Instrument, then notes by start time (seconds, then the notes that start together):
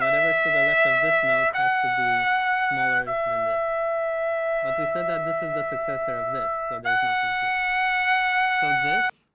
trumpet
0.00 E5
1.53 F#5
3.06 E5
6.84 F#5